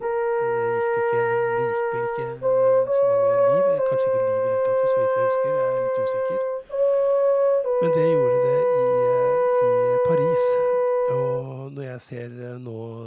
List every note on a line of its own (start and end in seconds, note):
0.00 2.39 A#4
2.41 2.86 C5
2.86 3.78 C#5
3.78 6.64 C5
6.69 7.64 C#5
7.64 11.45 B4